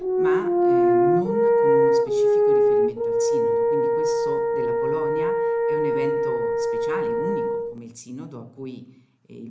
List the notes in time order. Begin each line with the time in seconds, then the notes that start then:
0.00 F#4
0.41 F4
1.24 A#4
2.06 G#4
2.96 A#4